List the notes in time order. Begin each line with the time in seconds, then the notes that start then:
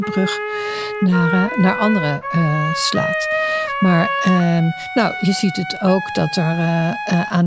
0.01 G#4
1.11 A#4
1.47 B4
2.22 C#5
2.94 D#5
3.67 C#5
4.39 F#5
5.86 G#5